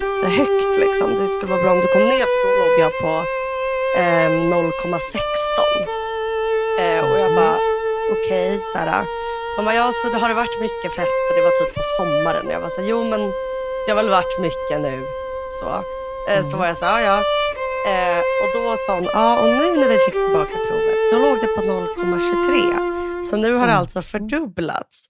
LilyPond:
\new Staff \with { instrumentName = "violin" } { \time 4/4 \tempo 4 = 82 g'2 c''4 b'4 | c''2. d''4 | a'1 | ais'2. c''4 |
d''4 c''2.~ | c''2. d''4 | c''2 d''4 c''8 g'8 | a'2 f'2 | }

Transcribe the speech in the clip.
högt liksom. Det skulle vara bra om du kom ner för då låg jag på eh, 0,16. Eh, och jag Mhm. bara, okej så här. De bara, ja så det har det varit mycket fest och det var typ på sommaren. Och jag var så jo men det har väl varit mycket nu. Så, eh, så Mhm. var jag så ja ja. Eh, och då sa hon, ja och nu när vi fick tillbaka provet, då låg det på 0,23. Så nu har det Mm. alltså fördubblats.